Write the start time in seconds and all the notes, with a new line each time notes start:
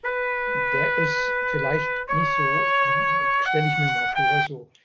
0.03 B4
2.07 C#5
3.45 F#5
4.15 G5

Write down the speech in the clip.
der ist vielleicht nicht so, stelle ich mir mal vor, so